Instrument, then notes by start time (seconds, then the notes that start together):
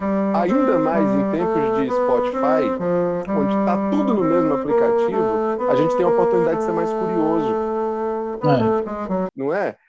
bassoon
0.00 G3
0.48 C4
0.92 G3
1.37 A3
1.87 B3
2.32 C4
2.78 F3
3.26 G3
4.19 C4
4.68 A#3
5.11 A3
5.57 B3
6.03 A#3
6.51 A3
8.40 B3
8.58 A3
8.85 G#3
9.08 F#3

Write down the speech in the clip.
ainda mais em tempos de Spotify, onde está tudo no mesmo aplicativo, a gente tem a oportunidade de ser mais curioso. É. Não é?